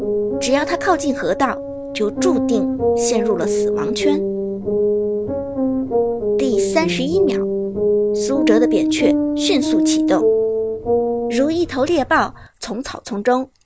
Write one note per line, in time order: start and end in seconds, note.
0.00 0.30 G#3
0.30 2.16 C#4
2.16 2.78 C4
2.79 3.39 A#3
3.39 3.99 G#3
3.99 4.61 G3
4.64 5.26 G#3
5.27 5.55 C#4
5.55 5.86 C4
5.90 6.20 A#3
6.20 6.51 G#3
6.51 6.80 G3
6.80 7.10 F3
7.12 7.74 G3
7.74 8.34 G#3
8.34 8.96 D#4
8.99 9.61 D4
9.61 10.18 D#4
10.18 10.80 A3
10.85 11.47 A#3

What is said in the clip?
只要他靠近河道，就注定陷入了死亡圈。第三十一秒，苏哲的扁鹊迅速启动，如一头猎豹从草丛中。